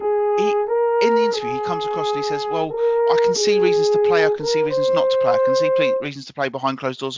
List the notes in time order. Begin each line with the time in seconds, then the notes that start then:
0.00 G#4
0.67 A#4
1.32 G#4
2.70 A#4
3.35 G#4
4.39 A#4
4.69 C5